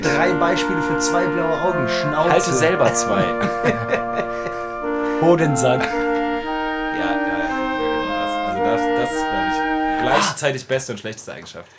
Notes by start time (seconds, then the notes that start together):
0.00 A#2 D4 F4 A#4
0.54 A#3
1.60 F3 A3 C5
2.14 A#2 A#3 D5
4.80 A#3 D4
5.36 A3 C4 F5
5.88 A#3 D4 A#4
6.41 D#4 G5
6.96 D4
7.48 C4 C5
7.76 A#3
8.03 G#3 F5
8.54 A#3 D4 A#4
9.08 D#3 D#4 G5
9.63 D#4